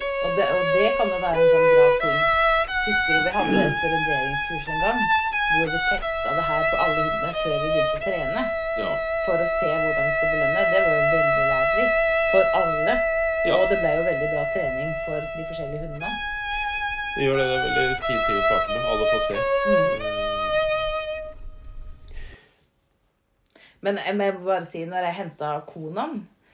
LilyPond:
\new Staff \with { instrumentName = "violin" } { \time 4/4 \tempo 4 = 90 cis''2 b'4 e''4 | fis''4 gis''2 a''4 | gis''8 fis''8 e''2 dis''4 | e''1~ |
e''1~ | e''1 | gis''2 fis''4 e''4 | dis''4 cis''4 dis''2 | }